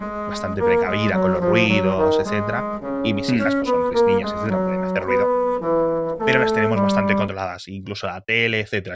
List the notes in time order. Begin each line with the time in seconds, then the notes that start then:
0.00 G#3
0.59 A#3
0.85 G#3
1.12 F#3
1.39 F3
1.68 F#3
1.96 D#3
2.24 G#3
2.80 C#3
3.37 C#4
3.64 B3
3.93 A#3
4.21 G#3
4.49 F#3
5.05 B3
5.60 E3
6.18 A3
6.73 G3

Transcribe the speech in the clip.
bastante precavida con los ruidos, etcétera, y mis mm. hijas, pues son tres niñas, etcétera, pueden hacer ruido, pero las tenemos bastante controladas, incluso la tele, etcétera.